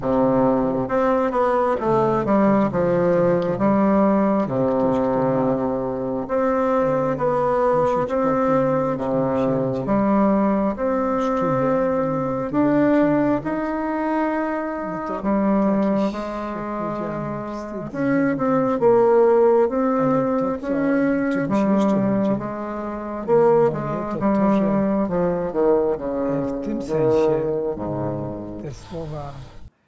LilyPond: \new Staff \with { instrumentName = "bassoon" } { \time 4/4 \tempo 4 = 67 c4 c'8 b8 a8 g8 f4 | g4 c2 c'4 | b4 c'4 c4 g4 | c'2 d'4 dis'4~ |
dis'4 g4 gis2 | cis'8 c'8 ais4 c'4 cis'4 | g4 gis4 ais8 gis8 g4 | f8 dis8 cis4 dis4 gis,4 | }